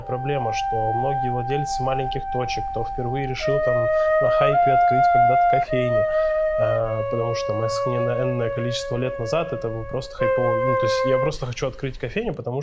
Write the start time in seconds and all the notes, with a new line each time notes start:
0.00 G5
3.40 D#5
4.51 F5
5.67 D#5
6.80 C#5
10.18 C5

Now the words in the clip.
проблема, что многие владельцы маленьких точек, кто впервые решил там на хайпе открыть когда-то кофейню, потому что мне на энное количество лет назад это был просто хайповый. Ну, то есть я просто хочу открыть кофейню, потому